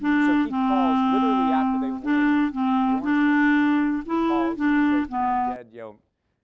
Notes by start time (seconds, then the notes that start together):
0.00 D4
0.48 C4
2.02 D4
2.51 C4
3.01 D4
4.05 E4
4.55 D4
5.08 B3